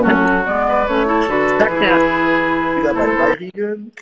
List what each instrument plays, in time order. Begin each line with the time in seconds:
0.00 bassoon F#3, clarinet C#4, oboe F#4, flute A4
0.45 bassoon G#3, clarinet B3, flute D5
0.68 oboe B4
0.87 bassoon A3, clarinet C#4, flute C#5
1.05 clarinet E4, oboe A4
1.27 bassoon D3, clarinet F#4, flute B4
1.67 bassoon E3, clarinet E4, oboe G#4
2.94 bassoon A3, oboe A4, flute C5
3.15 bassoon B3